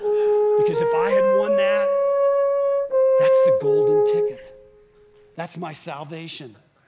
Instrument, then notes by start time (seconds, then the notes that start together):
horn
0.00 G#4
0.73 A#4
1.09 C5
1.45 C#5
2.90 C5
3.61 G#4